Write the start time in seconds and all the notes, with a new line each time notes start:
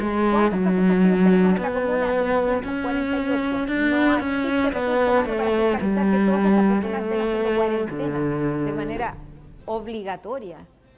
0.00 G#3
0.51 F#3
1.57 B3
2.63 C#4
3.67 D4
4.19 C#4
4.72 B3
5.25 A3
5.80 G3
6.82 A3
7.89 D3